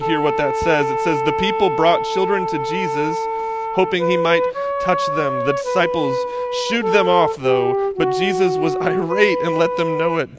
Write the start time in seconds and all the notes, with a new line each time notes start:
0.00 A4
3.97 B4
4.52 C#5
5.63 B4
6.79 A4
7.38 G4
7.93 F#4
9.06 B4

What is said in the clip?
here what that says. It says, The people brought children to Jesus, hoping he might touch them. The disciples shooed them off, though, but Jesus was irate and let them know it.